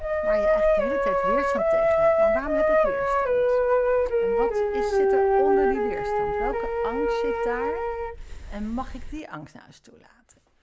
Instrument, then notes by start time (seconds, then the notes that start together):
flute
0.00 D#5
0.79 C#5
1.58 E5
2.45 D#5
2.85 C#5
3.25 B4
4.09 A#4
4.50 G#4
4.91 G4
5.74 G#4
6.52 A#4